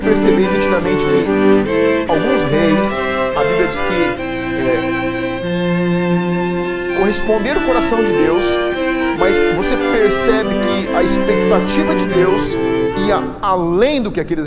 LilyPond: <<
  \new Staff \with { instrumentName = "violin" } { \time 4/4 \tempo 4 = 144 g'8 a'8 b'4 a'4 g'4 | c''4 d''2 e''4 | f''2 g''2~ | g''4 a''2.~ |
a''8 g''8 a''2. | g''2 f''4 g''8 f''8 | e''4 d''4 c''2 | b'4 c''8 b'8 a'2 | }
  \new Staff \with { instrumentName = "violin" } { \time 4/4 d'4 g'4 fis'4 d'4 | a'4 g'4 b'4 c''4~ | c''4 b'4 c''2~ | c''1~ |
c''2 e''4 a'4 | d''4 c''8 ais'8 a'4 g'4~ | g'4. f'8 e'4 a'4 | g'2. fis'4 | }
  \new Staff \with { instrumentName = "viola" } { \time 4/4 b8 c'8 d'4. c'8 b4 | e'4 d'4 g'2 | a'4 g'8 f'8 e'2~ | e'4 f'2.~ |
f'2 e'4 f'4~ | f'4 e'4 f'4 d'4 | c'4 b4 c'4 d'4~ | d'4 c'8 d'8 e'4 d'8 c'8 | }
  \new Staff \with { instrumentName = "cello" } { \time 4/4 g2 d4 g4 | a4 b4 g4 c'4 | a4 d'4 c'2~ | c'4 f2. |
f'4. e'8 d'8 cis'8 d'8 c'8 | ais4 c'4 d'4 b4 | c'4 g4 a8 g8 fis4 | g8 fis8 e8 d8 c4 d4 | }
>>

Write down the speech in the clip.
perceber nitidamente que alguns reis, a Bíblia diz que é, corresponderam o coração de Deus, mas você percebe que a expectativa de Deus ia além do que aqueles